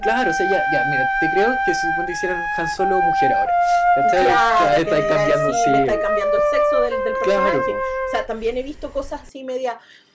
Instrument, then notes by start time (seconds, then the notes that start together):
flute
0.00 G5
2.06 G#5
2.77 G5
3.45 F5
4.13 G5
4.45 F5
4.83 D#5
5.51 F5
5.88 D#5
6.19 D5
6.89 C5